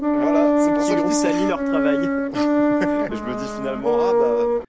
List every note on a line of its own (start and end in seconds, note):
0.00 1.53 D4
1.53 2.30 C#4
2.33 3.08 D4
3.08 3.83 G#3
3.83 4.60 A#3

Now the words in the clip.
Voilà, c'est pour qui ça que ont je, dis ça. sali leur travail. Et je me dis finalement, ah bah,